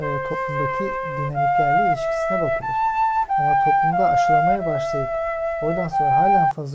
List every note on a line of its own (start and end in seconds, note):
0.01 1.31 C5
1.33 1.95 F5
1.95 2.60 E5
2.60 3.25 A5
3.28 3.92 G5
3.92 4.57 F5
4.58 5.89 E5
5.90 6.51 G5